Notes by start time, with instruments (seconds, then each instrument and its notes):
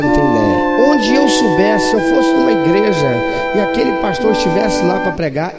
0.00 tuba D4, saxophone F4, horn D5, trumpet A5
0.50 horn C5
0.99 tuba D#4, saxophone F#4, horn B4
1.97 saxophone E4, tuba E4, trumpet G5
4.18 tuba B3, saxophone D4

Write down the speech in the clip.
não tem ideia. Onde eu soubesse, se eu fosse numa igreja e aquele pastor estivesse lá para pregar,